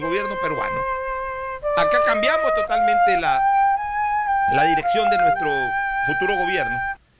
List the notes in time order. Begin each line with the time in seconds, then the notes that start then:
0.00 C5
1.61 D5
2.12 D#5
2.67 F5
3.23 G5
3.76 G#5
4.27 G5
4.82 F5
5.34 G5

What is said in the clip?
gobierno peruano. Acá cambiamos totalmente la, la dirección de nuestro futuro gobierno